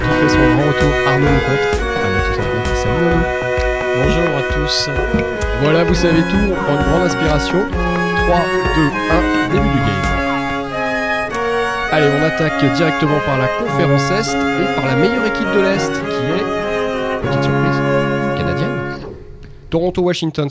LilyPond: <<
  \new Staff \with { instrumentName = "violin" } { \time 4/4 \tempo 4 = 101 b'4 dis''4 f''4 fis''4 | dis''1~ | dis''2 gis''4 fis''4~ | fis''4 gis''4 ais''4 gis''8 fis''8 |
f''2 gis''4 fis''4~ | fis''4 f''4 dis''4 f''4~ | f''2 dis''8 f''16 fis''16 dis''4~ | dis''4 cis''2. | }
  \new Staff \with { instrumentName = "trumpet" } { \time 4/4 fis'4 b'2 cis''4 | b'1~ | b'2. ais'4~ | ais'4 cis''2 c''4 |
cis''2 dis''4 cis''4 | dis''4. cis''8 c''4 cis''4 | gis'4 ais'4. fis'8 gis'4~ | gis'8 fis'8 f'2. | }
  \new Staff \with { instrumentName = "cello" } { \time 4/4 dis'4 fis'4 gis'4 fis'4~ | fis'1~ | fis'4 gis'4 cis'2~ | cis'4 gis'4 fis'8 f'8 dis'4 |
gis'2. ais'4 | gis'1 | cis'1 | c'4 gis2. | }
  \new Staff \with { instrumentName = "double bass" } { \time 4/4 b,4 b4 ais8 gis8 ais4 | b1~ | b8 ais8 gis8 fis8 f4 fis4~ | fis4 f4 fis4 gis4 |
cis4 cis'4 c'4 ais4 | c'4 cis'4 gis4 cis4 | cis'8 c'8 ais8 gis8 fis8 dis8 gis8 fis8 | gis4 cis2. | }
>>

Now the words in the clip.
qui fait son grand retour, Arnaud Lecomte, 1m69. Salut Nono. Bonjour à tous. Et voilà, vous savez tout, on prend une grande inspiration. 3, 2, 1, début du game. Allez, on attaque directement par la conférence Est et par la meilleure équipe de l'Est qui est, petite surprise, canadienne. Toronto-Washington,